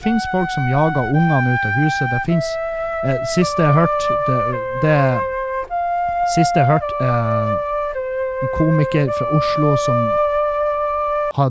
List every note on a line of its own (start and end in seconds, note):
0.01 1.13 F#5
1.13 2.26 G5
2.27 3.40 E5
3.41 4.52 D5
4.52 5.65 C5
5.69 6.80 F5
6.80 7.93 D5
7.93 9.06 C5
9.06 11.31 D5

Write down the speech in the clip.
fins folk som jager ungene ut av huset. Det fins eh, Siste jeg hørte det, det, Siste jeg hørte, eh, en komiker fra Oslo som har